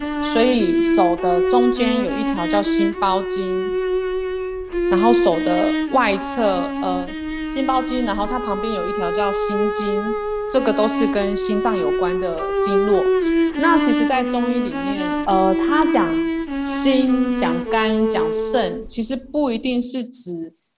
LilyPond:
\new Staff \with { instrumentName = "viola" } { \time 4/4 \tempo 4 = 102 d'4 e'4 fis'4 b8 cis'8 | dis'8 e'8 fis'2. | f'4 dis'4 cis'2 | dis'2 gis'2~ |
gis'2 cis'4 fis'4~ | fis'4 g'4 fis'8 e'8 d'4 | b4 cis'8 d'8 e'2 | cis'4 b4 a2 | }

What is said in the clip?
所以手的中间有一条叫心包经，然后手的外侧呃心包经，然后它旁边有一条叫心经，这个都是跟心脏有关的经络。那其实，在中医里面，呃，他讲心、讲肝、讲肾，其实不一定是指